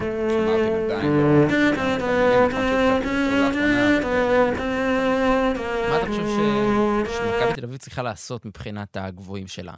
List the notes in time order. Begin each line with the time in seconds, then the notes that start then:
0.00 A3
1.02 D3
1.49 D4
1.75 C4
2.00 B3
2.51 C4
3.03 C#4
3.53 D4
4.02 B3
4.57 C4
5.55 A#3
6.06 G#3
7.05 A#3